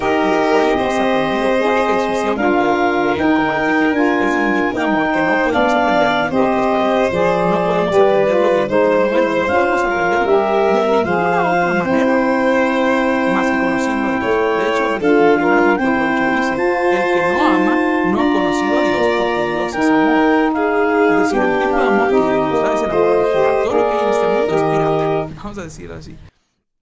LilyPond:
<<
  \new Staff \with { instrumentName = "clarinet" } { \time 4/4 \tempo 4 = 76 dis''2. f''4 | g''4 gis''4 g''4 f''4 | dis''4 d''2 c''4 | f''4 e''4 f''4 g''4~ |
g''2. f''4 | g''4 a''2 ais''4~ | ais''4 g''4 f''4 g''8 f''8 | dis''2 d''4 dis''4 | }
  \new Staff \with { instrumentName = "violin" } { \time 4/4 ais'4 c''2 ais'4~ | ais'2~ ais'8 c''8 d''4 | c''2 b'4 c''4~ | c''8 ais'4. c''2~ |
c''2 cis''4 a'8 f'8 | c''2. d''4~ | d''4 ais'4 gis'4 g'4~ | g'4 c''4 ais'2 | }
  \new Staff \with { instrumentName = "saxophone" } { \time 4/4 g'2 gis'4 f'4 | dis'4 f'4 dis'4 d'4 | g'4 gis'4 g'8 f'8 dis'8 e'8 | f'4 g'8. ais'16 gis'8 f'8 e'4~ |
e'2. f'8 ais'8 | e'4 f'2.~ | f'4 dis'2 d'4 | dis'4 f'8 g'8 gis'4 g'4 | }
  \new Staff \with { instrumentName = "tuba" } { \time 4/4 dis'4 c'2 d'4 | dis'4 d'4 dis'4 b4 | c'4 f4 g4 gis4 | cis'4 g4 f4 c'4~ |
c'2 a4 d'4 | c'4 f'4 dis'4 d'4 | ais4 dis'2 b4 | c'8 ais8 a4 ais4 dis4 | }
>>